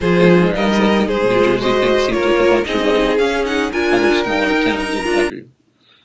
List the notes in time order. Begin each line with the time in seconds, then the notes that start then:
0.00 F3 F4 G#4 C5
0.51 G3 D#4 A#4 D#5
1.07 G#3 G#4 C5
1.32 F4
1.58 F#4 C5 D#5
2.11 A#3 F4 A#4 C#5
2.64 C4 D#4 G#4 D#5
3.18 C#4 F5
3.44 D#4 F#5
3.71 D4 F4 A#4 G#5
4.23 D#4 G5
4.79 A#5
5.03 D4 F4